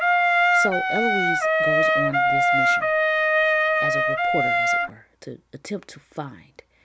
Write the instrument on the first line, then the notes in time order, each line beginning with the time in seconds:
trumpet
0.00 F5
0.71 F#5
1.40 D#5
2.12 F5
2.80 D#5
4.16 F5